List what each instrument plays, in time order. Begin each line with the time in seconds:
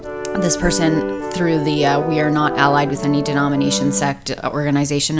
0.00 bassoon D3, clarinet D4, horn F#4, flute D5
0.58 bassoon G3, horn G4, flute B4
1.18 bassoon D3, horn F#4, flute A4
1.76 bassoon D#3, clarinet B3, flute B4
2.35 bassoon E3, horn E4, flute G4
2.92 bassoon F#3, clarinet A3, horn D4, flute A4
3.53 bassoon G3, clarinet G3, flute B4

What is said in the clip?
this person through the uh, we are not allied with any denomination sect uh, organization.